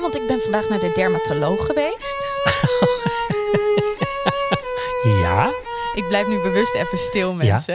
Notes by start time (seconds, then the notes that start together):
0.00 A4
2.01 C#5
2.65 B4
2.98 A#4
3.30 G#4
3.98 C#5
4.62 B4
5.64 A#4
5.97 B4